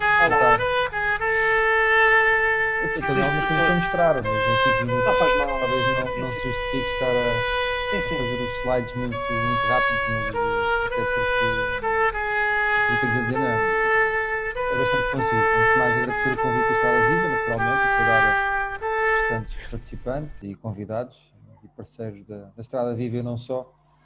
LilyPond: \new Staff \with { instrumentName = "oboe" } { \time 4/4 \tempo 4 = 99 gis'8 a'8 b'8 gis'8 a'2~ | a'4 g'2 c''4 | b'4 c''4 b'2~ | b'2. cis''4~ |
cis''4 ais'4 b'4. a'8 | gis'2 a'2 | b'4 a'4. gis'8 a'4~ | a'4 g'2 a'4 | }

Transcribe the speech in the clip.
Olá. Boa tarde. Eu tenho algumas coisas para mostrar, mas em 5 minutos não faz mal. talvez não, sim, não sim. se justifique estar a, sim, a, fazer os slides muito, muito rápidos, mas eh, até porque hum, aquilo que eu tenho que dizer não, é bastante conciso. Antes de mais, agradecer o convite da Estrada Viva, naturalmente, e saudar os restantes participantes e convidados e parceiros da, da Estrada Viva e não só.